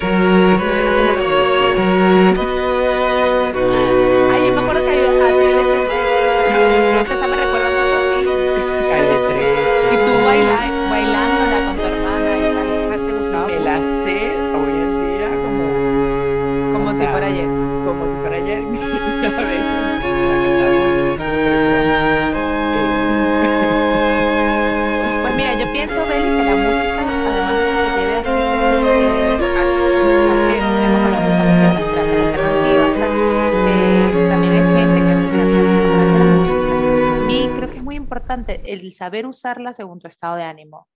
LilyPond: <<
  \new Staff \with { instrumentName = "violin" } { \time 4/4 \tempo 4 = 51 cis''2 dis''4 b'4 | dis''4 f''4 fis''4 dis''4 | f''4 fis''4 dis''4 f''4~ | f''1 |
gis''2 g''4 gis''4~ | gis''2 f''4 fis''4 | f''8 dis''8 cis''4 dis''4. cis''8 | b'4 cis''4 ais'4 b'4 | }
  \new Staff \with { instrumentName = "violin" } { \time 4/4 ais'8 b'8 cis''8 ais'8 b'4 fis'4 | b'2 cis''4 b'4~ | b'4 ais'4 gis'2~ | gis'1~ |
gis'4 cis''4 ais'4 c''4~ | c''2 gis'4 ais'4 | c''4 ais'2 gis'8 g'8 | gis'2 fis'2 | }
  \new Staff \with { instrumentName = "viola" } { \time 4/4 fis'2. dis'4 | fis'4 gis'4 fis'2 | gis'4 cis'4 dis'4 cis'4~ | cis'1~ |
cis'8 dis'8 f'4 dis'2~ | dis'2 cis'2 | c'4 f'4 ais4 dis'4~ | dis'4 cis'2 b4 | }
  \new Staff \with { instrumentName = "cello" } { \time 4/4 fis8 gis8 ais8 fis8 b4 b,4 | b4 ais8 gis8 ais4 b4 | ais8 gis8 ais4 c'4 cis'4~ | cis'4 cis2. |
cis'4 cis4 dis4 gis4~ | gis2 cis'4 ais4 | a4 ais8 gis8 g8 f8 dis4 | gis8 fis8 f4 fis8 f8 dis4 | }
>>